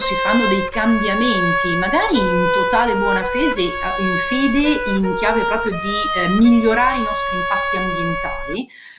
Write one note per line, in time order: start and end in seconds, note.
0.00 0.71 C5
0.72 2.13 C#5
2.13 2.84 B4
2.84 3.20 A#4
3.20 3.55 B4
3.55 4.62 C#5
4.63 4.98 B4
5.03 5.70 A#4
5.70 6.42 D#5
6.43 8.57 C#5